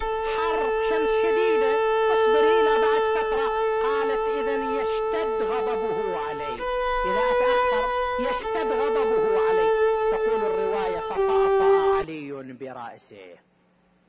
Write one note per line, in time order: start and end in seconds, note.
0.00 6.57 A4
6.59 8.40 B4
8.42 11.15 A4
11.15 12.04 G4